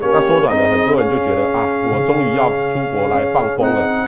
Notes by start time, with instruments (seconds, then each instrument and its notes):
0.00 tuba A#3, trombone C#4, horn G4, trumpet C#5
0.48 tuba C4, trombone D#4, horn G#4, trumpet D#5
0.94 tuba C#4, trombone C#4, trumpet F5
1.91 tuba C#3
3.12 tuba C#4
3.59 tuba C4, trombone D#4, trumpet F#5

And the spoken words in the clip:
那缩短了，很多人就觉得啊，我终于要出国来放风了。